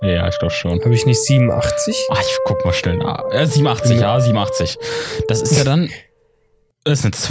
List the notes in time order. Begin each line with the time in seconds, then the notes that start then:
0.00 D5
0.65 A4
1.27 D5
1.90 C5
2.82 A#4
3.18 C5
3.49 A4
3.78 D5
4.39 C5
4.75 A#4
5.07 A4